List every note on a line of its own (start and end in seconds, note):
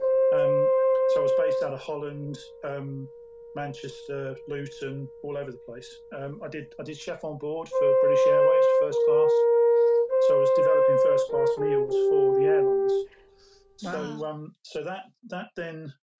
0.00 1.77 C5
1.77 7.71 A#4
7.71 8.90 C5
8.90 10.09 A#4
10.09 11.28 C5
11.29 11.57 A#4
11.57 11.87 G#4
11.88 13.07 G4